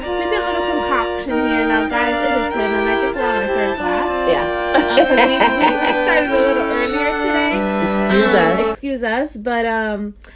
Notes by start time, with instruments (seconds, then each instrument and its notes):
0.00 cello A#3, saxophone F4, clarinet D5, violin A#5
1.25 saxophone D#4, cello D#4, clarinet A#4, violin G5
1.89 cello D4, saxophone A#4, clarinet D5, violin F5
2.50 cello E4, clarinet G4, violin G5
3.13 cello F4, saxophone A4, clarinet C5, violin A5
3.43 cello E4, saxophone G4
3.76 cello D4, saxophone F4, clarinet D5
4.07 cello C4
4.38 cello A#3, violin G5
5.00 cello C4, saxophone E4, clarinet C5
5.62 cello B3, saxophone D4, clarinet B4
6.26 cello C#4, saxophone E4, clarinet A4
6.87 saxophone D4, cello D4, violin F#5
7.49 cello G3, clarinet B4, violin E5
8.14 cello A3, saxophone C#4, clarinet A4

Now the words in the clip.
we did a little concoction here. Now, guys, it is hidden, and I think we're on our third glass. Yeah. Because we, we we started a little earlier today. Excuse Um, us. Excuse us, but um,